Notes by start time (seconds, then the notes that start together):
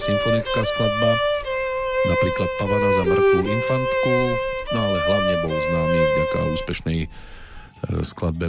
0.00 D5
0.45 C5
0.63 D5
1.44 C5
2.65 B4
3.05 G4
3.44 C5
4.66 D5
5.48 C5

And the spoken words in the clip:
symfonická skladba, napríklad Pavana za mŕtvú infantku, no ale hlavne bol známy vďaka úspešnej e, skladbe